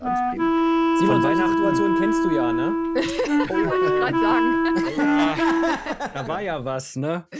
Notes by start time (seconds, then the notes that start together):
0.00 B3
0.35 E4
3.25 D4
3.50 E4
3.66 F#4
4.09 E4
4.94 D4
5.33 E4